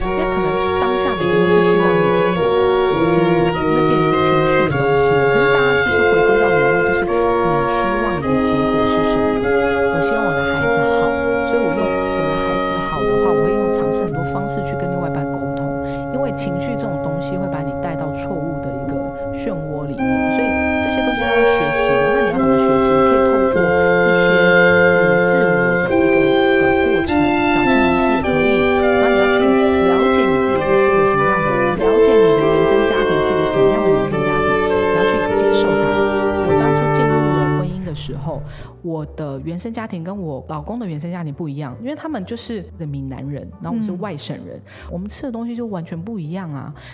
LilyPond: <<
  \new Staff \with { instrumentName = "oboe" } { \time 4/4 \tempo 4 = 51 cis''2. dis''4 | f''2 cis''4 dis''4 | f''2 dis''2 | f''1~ |
f''4 g''2 e''4 | f''2 g''4 a''4 | g''8 f''8 e''4 d''4 c''4~ | c''4 d''8 c''8 ais'4 a'4 | }
  \new Staff \with { instrumentName = "violin" } { \time 4/4 ais'4 gis'8 b'8 ais'4. c''8 | cis''4 c''4 ais'4 gis'4~ | gis'4 ais'2 gis'4~ | gis'1~ |
gis'2 cis''4 c''4~ | c''2. f''8 e''8 | d''4. c''4 b'8 a'8 g'8 | fis'8 g'8 a'4. g'4 fis'8 | }
  \new Staff \with { instrumentName = "horn" } { \time 4/4 fis'4 gis'4 fis'8 f'8 fis'4 | gis'4 f'2 dis'4 | cis'2. c'4 | cis'1~ |
cis'4 dis'4 ais'8 gis'8 g'4 | a'2 g'4 f'4 | g'2~ g'8. f'16 e'4 | dis'4 d'2. | }
  \new Staff \with { instrumentName = "tuba" } { \time 4/4 fis4 f4 ais8 e8 dis4 | cis4 a4 ais4 c'4 | cis'4 ais4 fis4 gis4 | cis1 |
cis'4 c'4 ais4 c'4 | f2 e'4 d'8 c'8 | b4 c'4 g4 a4~ | a8 g8 fis4 g4 d4 | }
>>